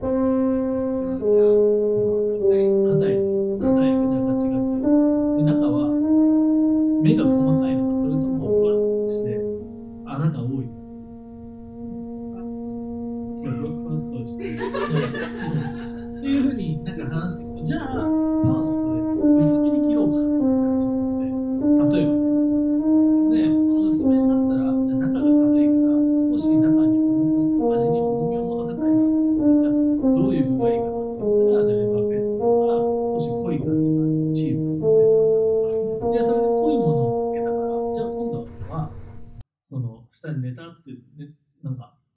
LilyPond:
\new Staff \with { instrumentName = "tuba" } { \time 4/4 \tempo 4 = 50 c'4 gis4 g4 c'4 | d'4 dis'4 c'4 gis4 | ais1~ | ais2. dis'4 |
d'4 c'4 d'4 dis'4 | c'4 d'4 dis'4 ais4 | dis'8 d'8 c'8 ais8 gis4 ais4 | dis4 a4 ais2 | }